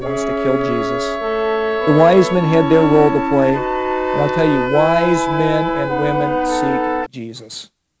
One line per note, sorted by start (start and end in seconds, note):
0.00 1.18 C#4
0.00 1.19 G#4
0.00 3.53 C#5
0.00 2.33 E5
1.19 1.78 A3
1.19 2.37 A4
1.78 2.35 B3
2.33 3.51 C#4
2.33 3.53 E4
2.33 4.68 A5
3.51 4.69 D#4
3.51 4.70 F#4
3.51 6.47 B4
4.70 5.86 E4
4.70 5.88 E4
4.70 5.87 G#5
5.86 7.05 B3
5.86 7.03 D#4
5.86 7.05 F#5
6.49 7.06 A4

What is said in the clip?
wants to kill Jesus. The wise men had their role to play. And I'll tell you, wise men and women seek Jesus.